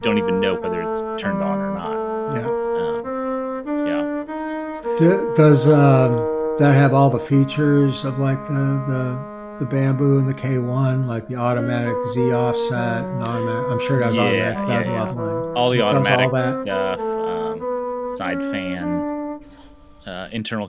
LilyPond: \new Staff \with { instrumentName = "bassoon" } { \time 4/4 \tempo 4 = 99 ais4 a4 g4 a4 | ais4 c'4 d'4 dis'4 | ais4 dis2. | gis1~ |
gis2. cis'8 b8 | ais4 fis4 b2 | g8 fis8 e4 b4 c'8 b8 | a4 b4 cis'4 d'4 | }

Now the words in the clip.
don't even know whether it's turned on or not yeah um yeah Do, does um that have all the features of like the the the Bambu and the K1, like the automatic Z offset and automatic. I'm sure it has yeah, automatic bed yeah, yeah. leveling. All so the automatic all that. stuff, um, side fan, uh, internal